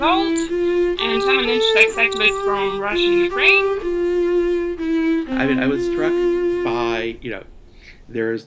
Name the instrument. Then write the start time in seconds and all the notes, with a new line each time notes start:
viola
0.00 E4
0.49 F4
0.98 G4
1.44 A4
1.93 G4
2.91 F4
3.30 G4
3.82 F4
4.78 E4
5.26 C4
5.73 F4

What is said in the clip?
old, and I'm an intersex activist from Russia and Ukraine. I mean, I was struck by, you know, there's